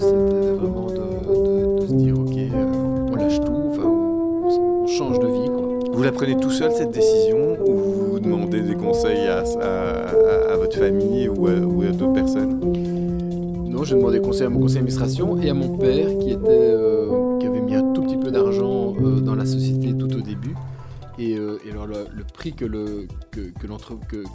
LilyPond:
\new Staff \with { instrumentName = "tuba" } { \time 4/4 \tempo 4 = 95 g4 fis4 g4 c4 | c'4 d'4 e'4 f'4 | b2 c'8 ais8 a4 | g4 f4 ais2 |
a4 g4 f4 c'4 | f2 g4 c4 | f4 g4 a4 b4 | c'4 g4 c2 | }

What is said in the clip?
C'était vraiment de, de- de se dire, ok, euh, on lâche tout, enfin, on, on s- on change de vie, quoi. Vous la prenez tout seul cette décision ou vous demandez des conseils à, à- à- à votre famille ou à, ou à d'autres personnes? Non, j'ai demandé conseil à mon conseil d'administration et à mon père qui, était, euh, qui avait mis un tout petit peu d'argent euh, dans la société tout au début. Et, euh, et alors le, le prix que le que, que,